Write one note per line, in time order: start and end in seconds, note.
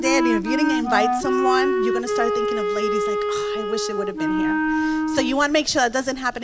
0.00 0.41 E4
0.41 0.81 D#4
0.81 1.21 B3
1.21 2.02 F#4
2.03 4.14 G#4
4.14 5.36 D#4